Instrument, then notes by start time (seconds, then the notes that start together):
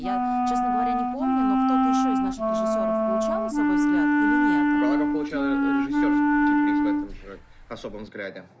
clarinet
0.00 B3
1.17 C4
2.35 A3
3.51 D4
5.31 C#4
5.88 D4